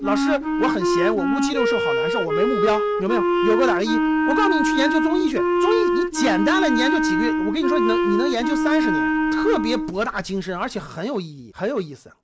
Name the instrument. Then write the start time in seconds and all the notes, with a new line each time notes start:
clarinet
0.00 C#4
0.40 D#4
0.77 F4
1.14 C#4
1.53 A#4
2.26 G#4
3.07 F4
3.83 D#4
5.33 F4
6.11 D#4
7.58 F4
8.39 D#4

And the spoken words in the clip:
老师，我很闲，我无鸡六兽好难受，我没目标，有没有？有给我打个一。我告诉你，你去研究中医去，中医你简单了，你研究几个月，我跟你说，你能你能研究三十年，特别博大精深，而且很有意义，很有意思。